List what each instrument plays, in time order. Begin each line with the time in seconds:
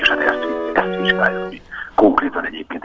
0.00 cello B3, saxophone D4, clarinet F#4 D5
0.39 saxophone E4, clarinet G#4
0.75 cello F#3, saxophone F#4, clarinet A#4 C#5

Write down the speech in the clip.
és hát ezt, ezt vizsgáljuk mi. Konkrétan egyébként